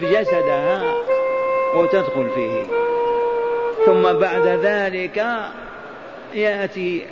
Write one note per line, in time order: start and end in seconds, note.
0.00 0.24 C#5
0.24 0.78 C5
0.79 1.06 A#4
1.06 2.67 C5
2.68 3.75 A#4
3.75 4.28 A4
4.28 4.82 A#4